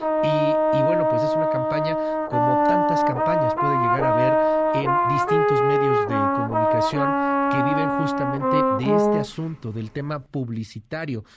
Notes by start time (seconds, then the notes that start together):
0.00 D#4
2.31 D4
3.16 D#4
3.57 F4
4.00 D#4
4.85 F4
5.27 G#4
6.08 C#4
6.52 D#4
6.93 C#4
8.39 C4
8.84 G#3